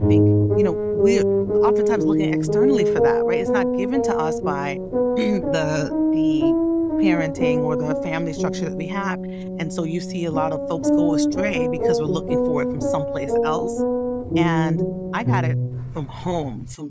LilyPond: \new Staff \with { instrumentName = "tuba" } { \time 4/4 \tempo 4 = 122 gis,4 gis4 g4 gis4 | dis4 gis4 ais4 b4 | ais4 fis4 b4 cis'4 | dis'4 e'4 dis'8 cis'8 b4 |
cis'4 fis2.~ | fis4 cis'4 d'4 cis'8 b8 | ais8 fis8 b4 cis'4 ais4 | b4 e4 fis4 b,4 | }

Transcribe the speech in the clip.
think, you know, we're oftentimes looking externally for that. Right? It's not given to us by the the parenting or the family structure that we have. And so you see a lot of folks go astray because we're looking for it from someplace else. And I got it from home from